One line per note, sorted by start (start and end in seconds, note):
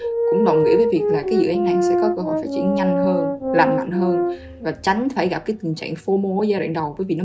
0.00 0.96 A#4
0.96 1.20 G#4
1.21 1.45 F#4
1.45 2.18 F4
2.18 2.42 D#4
2.42 3.38 C#4
3.38 3.87 C4
3.90 4.38 F4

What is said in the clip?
cũng đồng nghĩa với việc là cái dự án này sẽ có cơ hội phát triển nhanh hơn lành mạnh hơn và tránh phải gặp cái tình trạng FOMO ở giai đoạn đầu bởi vì nó